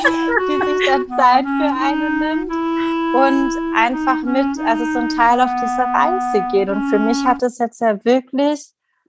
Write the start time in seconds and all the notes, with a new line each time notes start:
0.00 E4
0.35 F#4
1.06 B3
1.41 C#4
1.75 D#4
2.46 E4
3.89 D#4
4.23 C#4
4.55 D#4
5.28 B3
6.67 C#4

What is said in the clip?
die sich dann Zeit für einen nimmt und einfach mit, also so ein Teil auf diese Reise geht. Und für mich hat es jetzt ja wirklich